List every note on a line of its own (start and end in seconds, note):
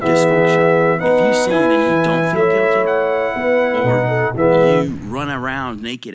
0.00 1.01 E3
0.00 0.99 B3
0.00 0.98 G#4
0.00 0.99 E5
0.98 1.49 B3
0.98 1.49 D#4
0.98 2.34 B4
0.98 1.49 F#5
1.49 1.86 E4
1.49 3.85 E4
1.49 2.35 G#5
1.86 2.33 E3
2.33 3.32 A3
2.33 3.34 C#5
2.33 2.85 E5
2.86 4.35 F#5
3.34 3.83 B3
3.34 4.08 B4
3.83 4.33 B2
3.83 4.34 D#4
4.08 4.33 A4
4.35 4.84 E3
4.35 4.85 B3
4.35 4.87 G#4
4.35 4.86 E5